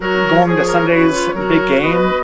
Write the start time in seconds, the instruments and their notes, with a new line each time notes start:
0.00 bassoon F#3, clarinet F#4, oboe A#4, flute C#5
0.44 bassoon F3, clarinet G#4, oboe G#4
0.66 oboe A#4
0.90 bassoon C#3, clarinet F#4, oboe B4
1.12 clarinet F4
1.33 bassoon F#3, clarinet F#4, oboe A#4
1.81 bassoon B3, oboe B4, flute D#5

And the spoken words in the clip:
going to Sunday's big game.